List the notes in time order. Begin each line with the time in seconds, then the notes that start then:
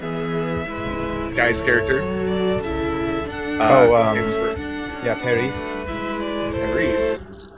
0.00 E3 B3 G#4 E5
0.65 G#3 E4 B4
1.30 A3 A4 C#5
1.98 F#3 F#4
2.27 D5
2.59 C#3 E4 E5
3.24 D4 F#5
3.92 A3 C#4 E5
4.55 D4 F#5
4.93 C#4
5.19 B3 B4
5.54 A3
5.87 G#3 E4 E5
6.20 D5
6.51 A3 A4 C5